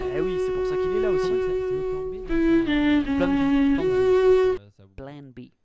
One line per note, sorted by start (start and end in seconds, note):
0.00 2.26 F#4
2.29 2.66 E4
2.66 3.04 D4
3.05 3.79 C#4
3.79 4.55 F#4